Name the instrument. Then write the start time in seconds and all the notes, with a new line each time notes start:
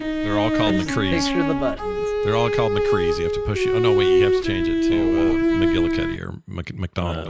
viola
0.00 D#4
0.86 C#4
1.78 G#4
3.54 F#4
4.43 E4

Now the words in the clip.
They're all called Just McCrees. Picture the buttons. They're all called McCrees. You have to push it. Oh no, wait, you have to change it to Oh, uh, McGillicuddy or Mc, McDonald